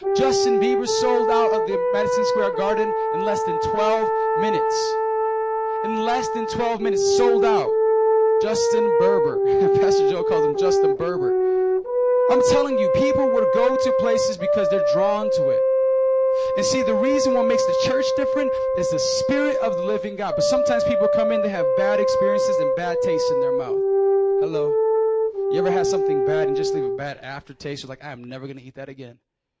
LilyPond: \new Staff \with { instrumentName = "horn" } { \time 4/4 \tempo 4 = 71 g'4 a'4 b'4 a'4~ | a'1 | g'4 a'4 ais'4 g'4 | a'8 g'8 fis'4 b'4 c''4~ |
c''4 d''4 c''2~ | c''1 | d''4. c''4. b'4 | g'4 a'4 g'2 | }